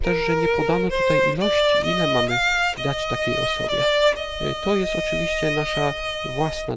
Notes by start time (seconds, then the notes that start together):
0.02 A#4
0.89 C5
1.40 D5
1.83 D#5
2.28 F5
2.77 D#5
3.68 D5
4.15 D#5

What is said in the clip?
też, że nie podano tutaj ilości, ile mamy dać takiej osobie. E, to jest oczywiście nasza własna